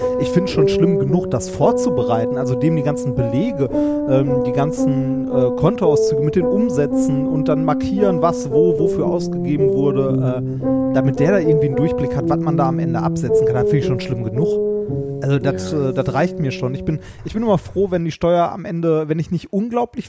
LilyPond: \new Staff \with { instrumentName = "tuba" } { \time 4/4 \tempo 4 = 113 b4 g4 fis4 b4~ | b2 cis'4 d'4 | b4 c'4 b4 a4 | b4 c'2 b4 |
a8 g8 f4 g4 c4 | c'4 b8 a8 b4 e4~ | e4 a8 gis8 fis4 gis4 | cis4 fis2. | }